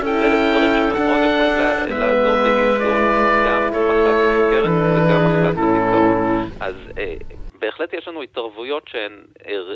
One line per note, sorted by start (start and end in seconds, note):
0.00 0.92 C#4
0.00 0.93 E4
0.00 1.86 A4
0.00 0.93 G5
0.93 1.85 D4
0.93 1.88 D4
0.93 1.86 F#5
1.87 3.73 G#3
1.87 2.79 B3
1.87 3.72 B4
1.87 2.79 E5
2.79 4.63 E4
2.79 3.71 D5
3.72 4.64 A3
3.72 5.08 A4
3.72 4.64 C#5
4.64 5.55 E3
4.64 5.55 D4
4.64 5.55 B4
5.08 5.54 G#4
5.55 6.47 A2
5.55 6.47 C#4
5.55 6.50 E4
5.55 6.47 A4